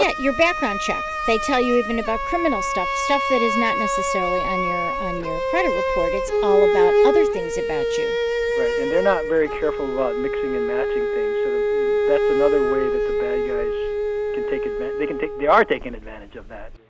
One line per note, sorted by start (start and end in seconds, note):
0.00 2.05 D#5
2.05 5.21 C#5
5.23 6.28 C5
6.28 7.33 G#4
7.33 9.44 A#4
9.45 15.77 G#4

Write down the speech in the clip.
Yeah, your background check. They tell you even about criminal stuff, stuff that is not necessarily on your on your credit report. It's all about other things about you. Right, and they're not very careful about mixing and matching things. So the, that's another way that the bad guys can take advantage. They can take. They are taking advantage of that.